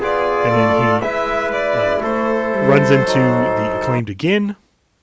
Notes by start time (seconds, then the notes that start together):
0.00 B3 F4 G#4 D5
0.50 A3 A4
1.01 G#3 E4 B4 E5
1.51 D5
2.02 A3 A4 C5
2.52 G3
3.00 F#3 D#4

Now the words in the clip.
And then he uh, runs into the acclaimed again,